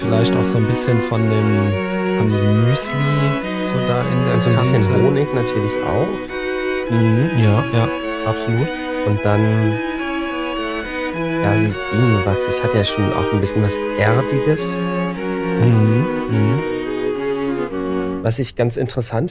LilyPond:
<<
  \new Staff \with { instrumentName = "violin" } { \time 4/4 \tempo 4 = 105 fis'2 cis''2 | dis''4 e''4 dis''4 cis''4~ | cis''8 b'2~ b'8 fis''4 | gis''2 fis''2 |
gis''2~ gis''8 fis''4 gis''8~ | gis''8 fis''4 dis''2 b'8~ | b'4. cis''4 ais'4 b'8~ | b'8 ais'4 gis'4. fis'4 | }
  \new Staff \with { instrumentName = "violin" } { \time 4/4 cis'4 dis'8 f'8 fis'4 ais'4 | b'1 | ais'4 fis'2 b'4~ | b'4 cis''2 b'4~ |
b'4. cis''4. b'4~ | b'8 cis''4 b'4 ais'4 gis'8~ | gis'2~ gis'8 fis'4.~ | fis'2~ fis'8 f'8 cis'4 | }
  \new Staff \with { instrumentName = "viola" } { \time 4/4 ais4 b4 cis'4 fis'4~ | fis'4 b8 cis'8 dis'8 b8 gis'4 | fis'4 dis'2 fis'4 | e'2. dis'4 |
e'2. dis'8 e'8~ | e'8 fis'2 g'4 dis'8~ | dis'4. cis'2 b8~ | b8 cis'8 dis'4 cis'8. b16 ais4 | }
  \new Staff \with { instrumentName = "cello" } { \time 4/4 fis4 b4 ais4 fis4 | b8 ais8 gis4 fis4 f4 | fis4 b,2 dis'4 | e'8 dis'8 cis'8 b8 a4 b4 |
e'4 dis'8 cis'8 b8 a8 b8 e8~ | e8 ais4 b4 dis'4 gis8~ | gis4. f4 fis8 f8 dis8~ | dis8 cis8 b,4 cis4 fis,4 | }
>>